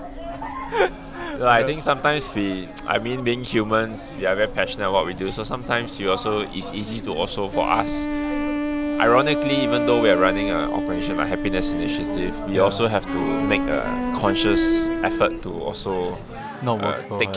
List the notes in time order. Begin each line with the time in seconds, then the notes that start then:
0.00 C#4
7.51 D4
13.05 C#4
13.83 B3
14.25 E4